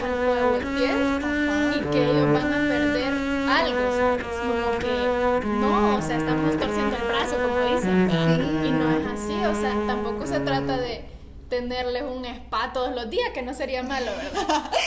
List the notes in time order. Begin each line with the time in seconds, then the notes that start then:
0.00 B3
0.63 C#4
1.21 D4
1.83 D3
2.41 D4
3.00 C#4
3.59 B3
4.21 A#3
4.81 B3
5.42 G#3
5.99 D#3
6.64 G#3
6.93 A#3
7.24 B3
7.82 F#3
8.09 E3
8.42 D#3
9.02 G#3
10.22 C#3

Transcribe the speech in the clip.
alcahueties Ajá. y que ellos van a perder algo, ¿sabes? Como que no, o sea, estamos torciendo el brazo, como dicen, ¿verdad? Sí. Y no es así, o sea, tampoco se trata de tenerles un spa todos los días, que no sería malo, ¿verdad?